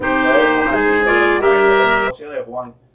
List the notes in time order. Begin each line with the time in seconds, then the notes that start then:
0.00 C4 D#4 G4 C5
0.33 A#3
0.72 G#3 G#4
1.05 F4 D5
1.40 G3 G4 A#4 E5